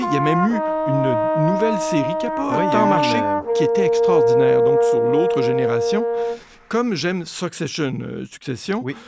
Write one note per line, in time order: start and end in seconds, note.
0.00 0.49 F4
0.50 2.46 D#4
2.49 3.43 D4
3.43 6.38 A#3